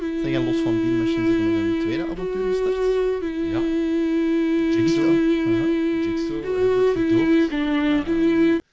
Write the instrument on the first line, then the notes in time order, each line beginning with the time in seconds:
viola
0.00 E4
2.17 F#4
3.21 E4
6.43 F#4
6.95 E4
7.50 D4
8.06 E4